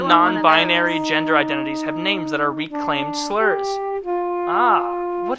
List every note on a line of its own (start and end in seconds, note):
0.00 2.67 D#4
2.67 3.34 D4
3.35 4.01 G4
4.01 5.34 F4